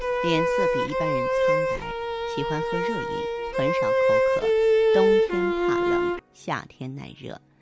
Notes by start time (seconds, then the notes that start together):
0.00 B4
0.89 C5
1.80 A#4
3.53 C5
4.41 A4
5.29 F4